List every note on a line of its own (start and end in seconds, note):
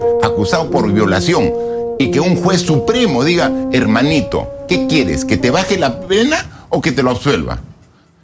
0.00 0.67 A#3
0.69 1.34 F3
1.34 2.01 A#3
2.02 2.67 F3
2.67 3.34 A#3
3.39 4.03 C4
4.03 4.70 C#4
4.71 5.39 C4
5.39 6.07 C#4